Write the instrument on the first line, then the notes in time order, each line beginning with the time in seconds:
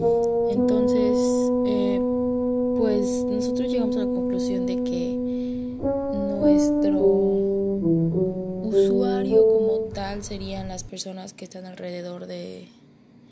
tuba
0.00 A#3
0.55 B3
5.81 C#4
6.41 D4
6.98 G3
7.81 E3
8.14 F#3
8.71 G3
9.29 A3